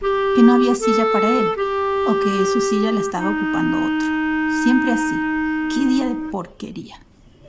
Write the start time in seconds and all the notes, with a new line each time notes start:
0.01 G4
0.79 A4
1.56 G4
3.17 D#4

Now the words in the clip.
que no había silla para él, o que su silla la estaba ocupando otro. Siempre así. Qué día de porquería.